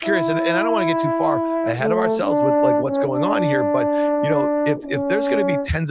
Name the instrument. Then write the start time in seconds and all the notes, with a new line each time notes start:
horn
0.02 E4
1.80 A3
2.21 D4
2.85 C#4
3.06 D4
4.82 C#4